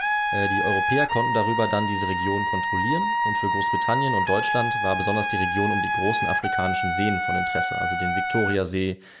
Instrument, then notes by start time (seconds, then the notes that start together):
trumpet
0.00 G#5
1.09 A#5
4.26 G#5
6.42 F#5